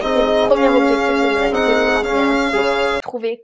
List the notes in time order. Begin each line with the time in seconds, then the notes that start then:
0.00 C4 D#4 G#4 D#5
0.50 C#4 F5
1.50 C4 D#4 F#5
2.02 C#4 F5
2.52 C#3 G#4 C#5